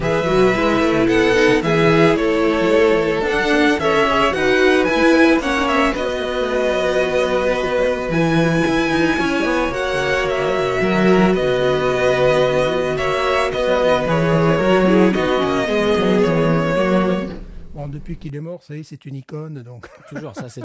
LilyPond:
<<
  \new Staff \with { instrumentName = "violin" } { \time 4/4 \tempo 4 = 111 e''2 fis''4 e''4 | cis''2 fis''4 e''4 | fis''4 gis''4 fis''8 e''8 dis''4~ | dis''2. gis''4~ |
gis''2 fis''4 e''4~ | e''4 dis''2. | e''4 dis''4 cis''2 | dis''2 cis''2 | }
  \new Staff \with { instrumentName = "violin" } { \time 4/4 b'2 a'4 gis'4 | a'2. cis''4 | b'2 cis''4 b'4~ | b'1~ |
b'4 cis''2. | ais'4 b'2. | cis''4 b'2 ais'8 gis'8 | fis'4 gis'2 fis'4 | }
  \new Staff \with { instrumentName = "viola" } { \time 4/4 gis'8 fis'8 e'4. dis'8 e'4~ | e'2 d'4 a'8 gis'8 | fis'4 e'4 cis'4 fis'4~ | fis'2. e'4~ |
e'2 fis'2~ | fis'1~ | fis'2 gis'4 fis'8 e'8 | dis'8 cis'8 b2 ais4 | }
  \new Staff \with { instrumentName = "cello" } { \time 4/4 e8 fis8 gis8 a8 b4 e4 | a2 d'4 cis'4 | dis'4 e'4 ais4 b4~ | b2. e4 |
e'8 dis'8 cis'8 b8 ais2 | fis4 b2. | ais4 b4 e4 fis4 | b8 ais8 gis8 fis8 e4 fis4 | }
>>